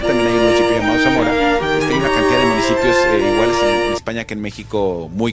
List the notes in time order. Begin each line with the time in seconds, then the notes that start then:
0.00 A#3 F4 D5 A#5
0.78 D#4 A#4 G5
1.20 A#3 F5
1.38 D4
1.58 D#3 G4 G5
1.80 G#5
1.91 B5
1.99 D#4 C#5 A#5
2.41 E4
2.61 C5
2.76 F4 A5
3.19 A#3 D5 A#5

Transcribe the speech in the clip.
También hay un municipio llamado Zamora. Este, hay una cantidad de municipios eh, iguales en, en España que en México, muy